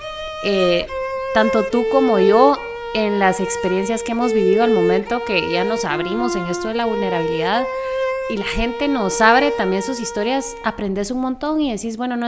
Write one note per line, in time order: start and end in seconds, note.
0.00 0.83 D#5
0.88 1.70 C5
1.70 2.53 A4
2.53 4.19 A#4
4.19 5.03 A4
5.05 5.88 A#4
5.88 6.71 F4
6.71 7.52 A#4
7.52 8.35 C5
8.35 10.85 A#4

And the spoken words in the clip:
Eh, tanto tú como yo, en las experiencias que hemos vivido al momento que ya nos abrimos en esto de la vulnerabilidad y la gente nos abre también sus historias, aprendes un montón y decís, bueno, no